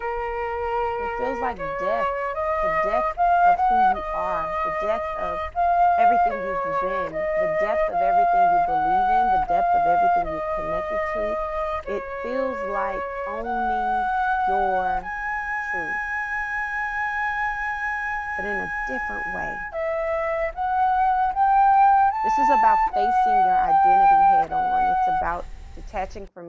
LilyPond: \new Staff \with { instrumentName = "flute" } { \time 4/4 \tempo 4 = 76 ais'2 cis''4 dis''4 | f''8 fis''8 dis''2 f''4 | cis''4 dis''4 f''4 fis''4 | f''4 dis''2 cis''4~ |
cis''4 fis''2 gis''4~ | gis''1~ | gis''4 e''4 fis''4 g''4 | a''4 fis''4 g''4 fis''4 | }